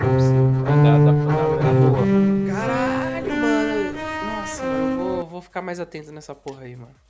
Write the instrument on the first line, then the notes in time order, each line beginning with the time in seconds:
double bass
0.02 C3
0.67 D3
1.30 D#3
1.62 C3
1.96 G3
2.60 C4
3.28 D4
3.94 D#4
4.57 C4